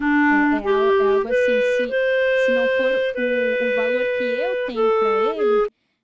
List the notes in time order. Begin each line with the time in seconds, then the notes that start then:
0.00 D4
0.63 G4
1.27 B4
1.89 C5
3.14 B4
4.74 A4
5.35 G#4